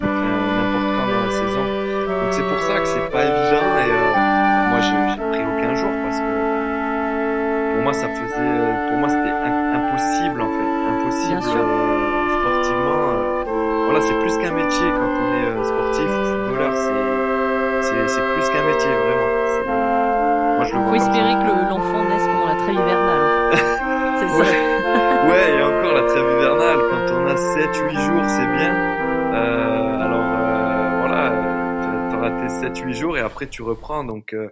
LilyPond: <<
  \new Staff \with { instrumentName = "flute" } { \time 4/4 \tempo 4 = 58 d''2 e''4 fis''8 g''16 a''16 | g''8 fis''8 e''2. | fis''4. g''8 a''2 | g''1 |
e''2. f''4 | g''4 a''4 g''2 | f''8 dis''8 d''4 c''4 ais'4~ | ais'4 a'2. | }
  \new Staff \with { instrumentName = "oboe" } { \time 4/4 b'2 cis''4 d''4~ | d''4 a'2.~ | a'2. d''4~ | d''4 c''4 d''8 c''8 b'4 |
c''1 | ais'4 a'4 d''4 c''4~ | c''4. ais'4 a'8 g'4~ | g'4 f'2. | }
  \new Staff \with { instrumentName = "clarinet" } { \time 4/4 d'4 g'2 a'8 fis'8 | d'4 cis'2. | d'2 e'4 f'4~ | f'4 e'4 d'4 g'4~ |
g'2. c'8 d'8 | e'4 f'2 dis'4 | f'2~ f'8. dis'16 d'4 | c'1 | }
  \new Staff \with { instrumentName = "bassoon" } { \time 4/4 g2 fis8 e8 d4 | g4 a2. | d'2 cis'4 d'4 | b4 a4 b4 a8 g8 |
c'2 ais4 a4 | g4 f4 ais4 c'8 ais8 | a4 ais4 f4 g8 f8 | e8 c8 f2. | }
>>